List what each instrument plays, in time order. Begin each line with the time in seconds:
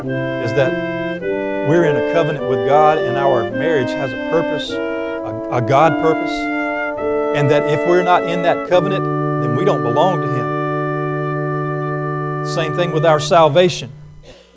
0.00 tuba C3, horn E4, clarinet C5, trumpet G5
0.62 tuba F3
1.20 tuba G3, horn D4, clarinet B4
1.79 tuba A3, clarinet C5
2.37 tuba B3, horn G4, clarinet D5
2.93 tuba G3, horn F4
3.51 tuba C4, horn D#4, clarinet C5
4.10 horn D4
4.63 tuba C#4, horn E4, clarinet A#4
5.20 clarinet A4
5.78 tuba D4, trumpet F5
6.40 horn D4
6.96 tuba A3, trumpet E5
8.11 horn C#4
8.71 tuba D3, horn F#4, trumpet D5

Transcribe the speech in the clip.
is that we're in a covenant with God and our marriage has a purpose, a, a God purpose, and that if we're not in that covenant, then we don't belong to Him. Same thing with our salvation.